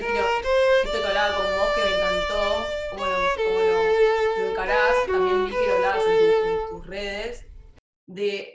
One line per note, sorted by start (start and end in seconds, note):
0.00 0.42 A#4
0.43 0.85 C5
0.85 2.96 D5
2.98 3.36 C#5
3.36 4.63 A4
4.66 5.07 B4
5.07 5.49 F#4
5.51 5.92 B4
5.92 6.77 A4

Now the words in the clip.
quiero esto que hablaba con vos que me encantó, cómo lo, cómo lo, lo encarás, también vi que lo hablabas en, tu, en tus redes, de